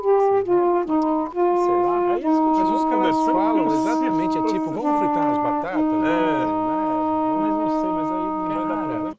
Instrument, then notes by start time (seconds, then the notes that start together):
saxophone
0.00 G4
0.43 F4
0.85 D#4
1.31 F4
2.18 D#4
4.78 D4
5.68 D#4